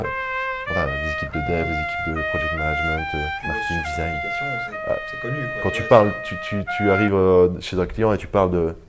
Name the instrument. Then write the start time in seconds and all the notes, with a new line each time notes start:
trumpet
0.03 C5
0.66 D5
0.85 D#5
1.33 F5
2.15 D#5
2.57 F5
2.97 G5
3.42 G#5
3.84 F5
4.71 D#5
6.66 F5